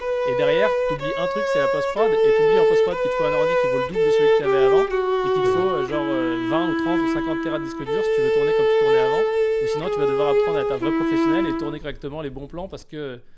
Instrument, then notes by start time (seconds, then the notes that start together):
violin
0.00 B4
0.99 C#5
1.96 A4
2.91 B4
3.93 A4
4.43 G4
4.90 F#4
5.91 E4
7.85 A4
9.83 G#4
10.80 E4